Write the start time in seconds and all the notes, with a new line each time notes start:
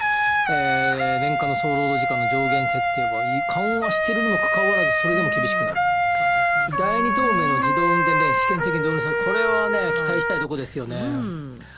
0.00 G#5
0.46 F#5
0.98 F5
3.81 D#5
5.74 F5
6.71 C#5
7.62 C5
8.59 A#4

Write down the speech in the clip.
えー、年間の総労働時間の上限設定は緩和しているにもかかわらず、それでも厳しくなる。うん、第二透明の自動運転レーン、試験的に導入される、これはね、期待したいところですよね。うん。